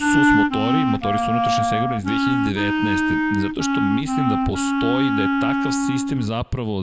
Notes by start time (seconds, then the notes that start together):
0.00 D4
0.49 C4
1.00 A#3
2.02 C#4
2.53 D#4
3.55 C#4
4.03 C4
4.50 C#4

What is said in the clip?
SUS motori, motori su unutrašnje segurno iz 2019. Zato što mislim da postoji, da je takav sistem zapravo